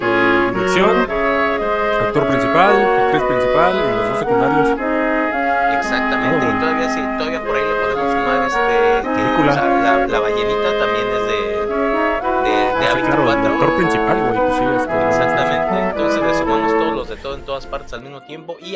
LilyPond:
<<
  \new Staff \with { instrumentName = "flute" } { \time 4/4 \tempo 4 = 113 cis''4. dis''8 e''4 dis''4 | e''4 fis''4 dis''4 e''4 | fis''4 dis''4 f''4 dis''4~ | dis''2. f''4 |
fis''4 gis''4 f''4 dis''4~ | dis''2 e''4 fis''4 | gis''2 fis''2 | e''2 d''4 cis''4 | }
  \new Staff \with { instrumentName = "oboe" } { \time 4/4 gis'4 ais'8 c''8 cis''4 c''4 | cis''2 b'2 | ais'4 gis'2.~ | gis'2 c''4 cis''4~ |
cis''4 dis''4 cis''4 c''4~ | c''2 cis''4 b'4~ | b'4 cis''2 b'8 fis'8 | gis'4. a'8 b'8 gis'8 a'4 | }
  \new Staff \with { instrumentName = "clarinet" } { \time 4/4 f'4 fis'4 gis'2~ | gis'4 fis'2 gis'4 | cis'4 dis'4 cis'4 c'4~ | c'2 gis'2 |
ais'4 dis'4 f'8 fis'8 gis'4~ | gis'2. fis'4 | e'2. dis'4 | b2 e'2 | }
  \new Staff \with { instrumentName = "bassoon" } { \time 4/4 cis'4 fis4 cis4 gis4 | cis'4 ais4 b4 gis4 | ais4 c'4 cis'4 gis4~ | gis2. cis'8 c'8 |
ais4 c'4 cis'4 gis4~ | gis2 cis'8 dis'8 e'8 dis'8 | e'8 dis'8 cis'8 b8 a4 b4 | e4. fis8 gis8 e8 a4 | }
>>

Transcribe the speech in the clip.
Eh, dirección, actor principal, actriz principal y los dos secundarios. Exactamente, Todo, y todavía sí, todavía por ahí le podemos sumar este que pues, a- la, la ballenita también es de, de, de Ah, sí, A24. claro, el actor principal, güey. Pues sí, este. Exactamente, entonces le sumamos todos los de todo en todas partes al mismo tiempo y